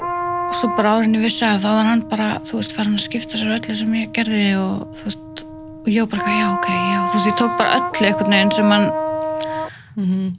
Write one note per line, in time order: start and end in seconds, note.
0.00 0.87 F4
0.87 6.16 D#4
6.16 7.92 F4
7.92 9.69 D#4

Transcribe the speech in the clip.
og svo bara árinni vissi að þá var hann bara þú veist, farin að skipta sér öllu sem ég gerði og þú veist, og ég var bara eitthvað, já, ok, já, þú veist, ég tók bara öllu einhvern veginn sem hann Mhm.